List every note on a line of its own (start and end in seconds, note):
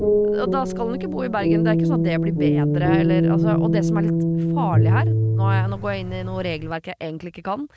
0.00 0.44 G#3
0.44 1.39 F#3
1.41 2.35 E3
2.35 2.83 D3
2.84 4.72 E3
4.72 5.67 A2